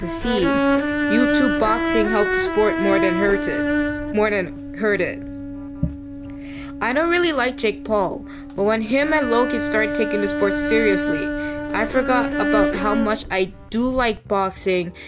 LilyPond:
\new Staff \with { instrumentName = "cello" } { \time 4/4 \tempo 4 = 146 e'8 b8 cis'4 d'2 | e'4 fis'4 e'2 | d'2 cis'2~ | cis'1~ |
cis'1~ | cis'2 d'2~ | d'1~ | d'4 cis'4 d'4 cis'4 | }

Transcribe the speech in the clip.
the scene. YouTube boxing helped the sport more than hurt it. More than hurt it. I don't really like Jake Paul, but when him and Logan started taking the sport seriously, I forgot about how much I do like boxing